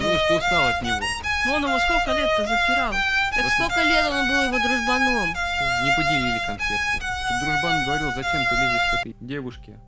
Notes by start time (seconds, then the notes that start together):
0.00 D#5
0.40 F5
0.84 F#5
1.00 A#5
1.23 G#5
1.66 F5
2.06 D#5
2.46 F5
2.91 G5
3.31 G#5
3.69 F5
4.11 F#5
4.52 G#5
5.34 F5
6.59 G#5
7.00 F#5
8.21 F5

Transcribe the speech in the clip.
потому что устал от него. Ну он его сколько лет-то запирал? Так Вот- сколько лет он был его дружбаном? Всё, Не поделили конфетку. Дружбан говорил, зачем ты лезешь к этой девушке?